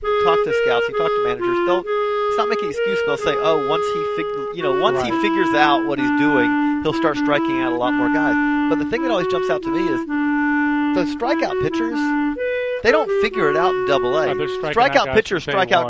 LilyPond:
\new Staff \with { instrumentName = "clarinet" } { \time 4/4 \tempo 4 = 131 gis'4 ais'4 gis'4 f'4 | gis'2 ais'4 gis'4~ | gis'2 fis'4 e'4~ | e'4 d'2 e'8 d'8 |
e'4 d'2~ d'8 e'8 | fis'4 e'4 d'2~ | d'8 e'8 fis'8 e'8 d'4 b'4 | a'8 g'8 fis'2. | }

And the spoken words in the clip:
talk to scouts, you talk to managers. They'll. It's not making an excuse, but they'll say, "Oh, once he fig, you know, once he figures out what he's doing, he'll start striking out a lot more guys." But the thing that always jumps out to me is those strikeout pitchers. They don't figure it out in Double A. Out strikeout pitchers from day strike out one.